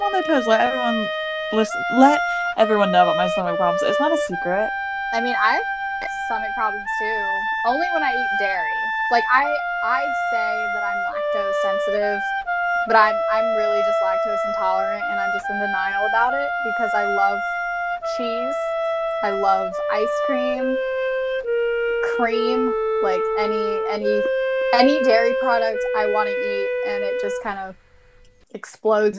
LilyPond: \new Staff \with { instrumentName = "clarinet" } { \time 4/4 \tempo 4 = 70 dis''2 f''4 dis''4 | d''4 g''2. | a''4 g''4 a''4 f''4~ | f''4 d''4 g''8 f''8 e''4~ |
e''4. f''8 g''4 f''4~ | f''4 e''2 d''4 | c''4 ais'4 a'2 | c''2 b'2 | }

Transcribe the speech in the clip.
on their toes. Let everyone listen let everyone know about my stomach problems. It's not a secret. I mean, I have stomach problems too. Only when I eat dairy. Like I I say that I'm lactose sensitive, but I'm I'm really just lactose intolerant and I'm just in denial about it because I love cheese. I love ice cream, cream, like any any any dairy product I want to eat and it just kind of explodes